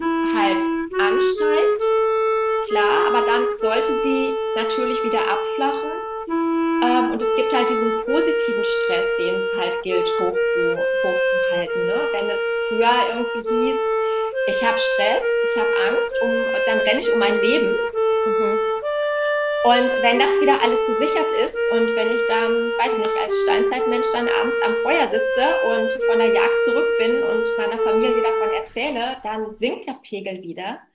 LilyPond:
\new Staff \with { instrumentName = "clarinet" } { \time 4/4 \tempo 4 = 67 e'4 fis'8 gis'8 a'4 gis'4 | a'2. e'4 | a'4 ais'2 a'8 ais'8 | c''4 ais'2 a'4 |
c''4 ais'4 c''4 ais'4 | a'4 d''4 c''8 g'8 a'4 | ais'4. a'8 g'8 a'8 ais'4 | c''4 ais'2 a'4 | }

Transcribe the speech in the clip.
halt ansteigt, klar, aber dann sollte sie natürlich wieder abflachen. Ähm, und es gibt halt diesen positiven Stress, den es halt gilt, hoch zu, hochzuhalten. Ne? Wenn es früher irgendwie hieß, ich habe Stress, ich habe Angst, um, dann renne ich um mein Leben. Mhm. Und wenn das wieder alles gesichert ist und wenn ich dann, weiß ich nicht, als Steinzeitmensch dann abends am Feuer sitze und von der Jagd zurück bin und meiner Familie davon erzähle, dann sinkt der Pegel wieder.